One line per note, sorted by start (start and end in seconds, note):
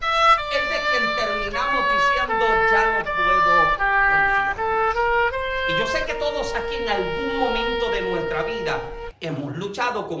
0.01 0.37 E5
0.37 1.51 D5
1.52 2.28 C#5
2.28 3.03 A4
3.05 3.78 D5
3.78 4.54 G4
4.57 4.94 A4
4.94 5.31 A#4
5.31 6.07 C5
6.08 9.11 A#4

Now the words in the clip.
Es de quien terminamos diciendo, ya no puedo confiar más. Y yo sé que todos aquí en algún momento de nuestra vida hemos luchado con